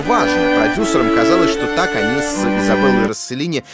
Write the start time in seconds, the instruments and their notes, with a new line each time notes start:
0.00 cello B3, viola D4, violin B4 G5
0.77 cello C#4, viola E4, violin A4 E5
1.54 cello D4, viola D4, violin F#5
2.33 cello G3, violin B4 G5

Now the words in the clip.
важно. Продюсерам казалось, что так они с Изабеллой Расселини